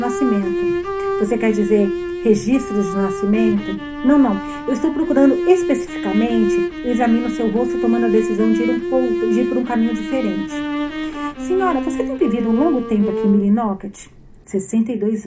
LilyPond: \new Staff \with { instrumentName = "viola" } { \time 4/4 \tempo 4 = 143 g'4 f'4 g'4 f'4~ | f'2 g'2 | f'8 dis'8 d'2. | f'2 dis'4 f'4 |
dis'2 f'2 | e'4 f'2 dis'4~ | dis'4 d'4 dis'8 d'8 c'4~ | c'4 ais2 a4 | }